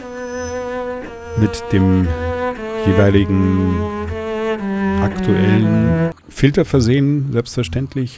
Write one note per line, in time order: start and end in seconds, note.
0.00 1.02 B3
1.06 2.04 A#3
2.04 2.55 B3
2.57 3.06 A3
3.06 4.08 G#3
4.08 4.59 A3
4.59 5.10 G3
5.14 5.62 F#3
5.62 6.12 E3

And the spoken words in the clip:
Mit dem jeweiligen aktuellen Filter versehen, selbstverständlich.